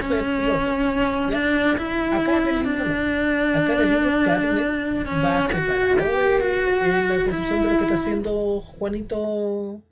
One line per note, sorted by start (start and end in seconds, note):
0.00 1.32 C#4
1.32 1.76 D4
1.77 2.64 E4
2.64 5.05 D4
5.05 5.50 C#4
5.52 5.97 F#4
5.99 6.40 G4
6.40 7.29 F#4
7.30 8.19 E4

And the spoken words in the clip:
ser piloto, ¿ya? Acá en el libro no. Acá en el libro Carmen va separado de eh, la concepción de lo que está haciendo Juanito